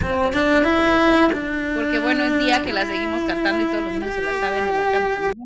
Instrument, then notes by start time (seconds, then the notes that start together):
cello
0.02 C4
0.33 D4
0.64 E4
1.32 D4
2.68 E4
4.01 G4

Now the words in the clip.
un dato bastante curioso, porque bueno, es día que la seguimos cantando y todos los niños se la saben y la cantan, ¿no?